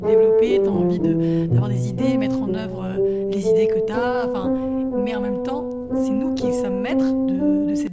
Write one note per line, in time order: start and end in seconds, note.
0.02 0.48 A3
0.48 0.72 G3
0.73 0.97 F3
0.99 1.48 E3
1.50 1.97 B2
1.97 2.46 C4
2.46 2.94 F#3
2.94 3.43 G3
3.43 3.92 A3
3.93 4.42 B3
4.43 4.90 C4
4.90 5.89 B3
5.90 6.39 C4
6.40 6.89 B3
6.89 7.38 C4
7.38 7.87 D4